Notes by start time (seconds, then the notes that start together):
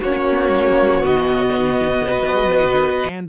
0.00 A#3 C#4 F#4 C#5
1.01 B3 D#5
2.07 F#4 B4